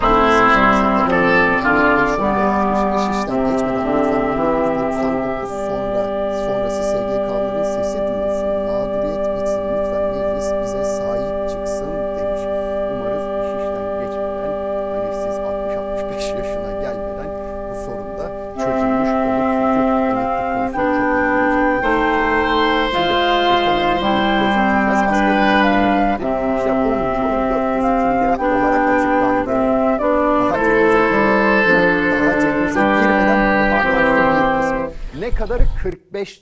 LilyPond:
<<
  \new Staff \with { instrumentName = "flute" } { \time 4/4 \tempo 4 = 55 c''4 d''2 e''4~ | e''4 d''2.~ | d''1~ | d''1~ |
d''4 e''4. f''8 g''4~ | g''4 f''4 g''4. f''8 | e''4. f''8 g''4 e''8 d''8 | c''2 b'4 c''4 | }
  \new Staff \with { instrumentName = "oboe" } { \time 4/4 e'4 a'8 f'8 g'2~ | g'1~ | g'1~ | g'1~ |
g'1 | c''2. b'4 | g'1 | a'2 g'2 | }
  \new Staff \with { instrumentName = "clarinet" } { \time 4/4 c'2 b4 c'4~ | c'4 b2.~ | b1~ | b1~ |
b4 c'2 d'4 | dis'4 f'4 e'8 c'8 d'4 | c'2 d'4 c'8 d'8 | e'4 d'2 c'4 | }
  \new Staff \with { instrumentName = "bassoon" } { \time 4/4 a8 g8 f8 d8 g4 c8 d8 | e8 c8 g2.~ | g1~ | g1~ |
g4 c'2 b4 | a4 gis4 g2 | c4 c'4 b4 c'8 b8 | a8 g8 f8 d8 g4 e4 | }
>>